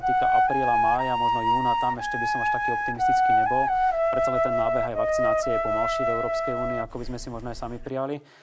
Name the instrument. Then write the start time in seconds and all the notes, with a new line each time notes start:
flute
0.00 F#5
0.47 G#5
0.97 A#5
1.97 G#5
2.96 F#5
3.45 G#5
3.68 F#5
3.91 E5
4.92 D#5
5.42 E5